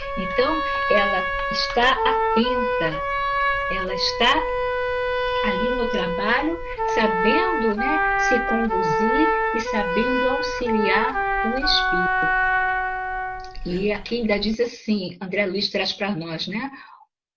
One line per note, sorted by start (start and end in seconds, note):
0.00 1.94 C#5
1.95 2.41 A4
2.41 2.90 B4
2.90 3.87 C#5
3.88 6.77 B4
6.77 7.74 A4
7.76 8.68 G4
8.68 9.64 A4
9.64 10.61 B4
10.65 11.12 A4
11.12 11.60 G4
11.60 13.54 F#4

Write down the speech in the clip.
Então, ela está atenta, ela está ali no trabalho, sabendo né, se conduzir e sabendo auxiliar o espírito. E aqui ainda diz assim, André Luiz traz para nós, né?